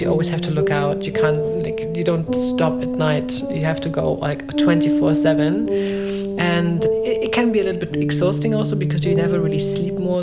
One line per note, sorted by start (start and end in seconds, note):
0.00 0.56 F3
0.56 1.12 G3
1.12 2.25 A3
2.27 3.39 B3
3.39 4.52 C#4
4.52 5.65 D4
5.65 6.77 G3
6.77 7.90 A3
7.90 9.03 D3
9.04 10.15 G3